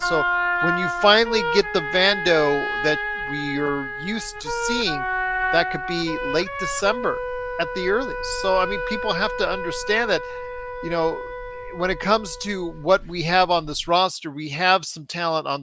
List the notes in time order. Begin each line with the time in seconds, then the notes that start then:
0.00 F4
1.24 A#4
1.61 G#4
4.44 A#4
4.84 F#4
6.05 B4
6.44 C#5
6.83 B4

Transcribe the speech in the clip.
So when you finally get the Vando that we are used to seeing, that could be late December at the earliest. So I mean, people have to understand that, you know, when it comes to what we have on this roster, we have some talent on